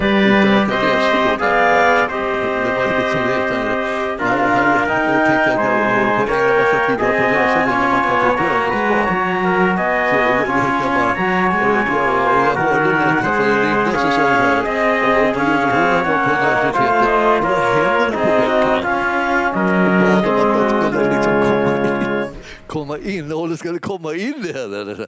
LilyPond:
<<
  \new Staff \with { instrumentName = "clarinet" } { \time 4/4 \tempo 4 = 86 d''4 dis''4 f''4 dis''4~ | dis''2 f''4 g''4 | gis''4 g''4 gis''2 | ais''2 gis''2 |
ais''8 gis''4. fis''2 | f''4 dis''4 f''4 fis''4 | f''8 dis''8 cis''4 dis''4 f''4 | dis''2 cis''2 | }
  \new Staff \with { instrumentName = "trumpet" } { \time 4/4 b'4 c''4 d''4 c''4~ | c''2 ais'2 | c''4 cis''4 dis''4 cis''4~ | cis''8 b'8 cis''8 ais'8 dis''4 cis''4~ |
cis''4. c''8 ais'4 c''4 | cis''4 dis''4 cis''2 | c''4 ais'4 gis'8 fis'8 f'4 | ais'4 gis'8 fis'8 f'2 | }
  \new Staff \with { instrumentName = "trombone" } { \time 4/4 g'2 gis'4 g'4~ | g'2 f'4 dis'4~ | dis'4 ais'4 gis'8 fis'8 f'4 | fis'2. f'4 |
fis'4 f'4 fis'4 gis'4~ | gis'2. cis'8 dis'8 | f'2 dis'4 cis'4~ | cis'4 c'4 gis2 | }
  \new Staff \with { instrumentName = "cello" } { \time 4/4 g4 c'4 b4 c'4~ | c'2 d'4 dis'4 | gis4 ais4 c'4 cis'8 b8 | ais8 gis8 fis4 b4 cis'4 |
fis8 gis8 ais4 dis4 gis4 | cis'4 c'4 cis'8 c'8 ais4 | a4 ais4 c'4 cis'4 | fis4 gis4 cis2 | }
>>